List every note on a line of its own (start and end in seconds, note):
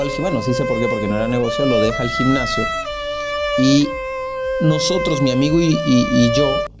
0.00 1.43 C5
1.43 1.90 D5
1.90 2.84 E5
2.84 3.80 D5
3.82 5.71 C5
5.71 6.66 D5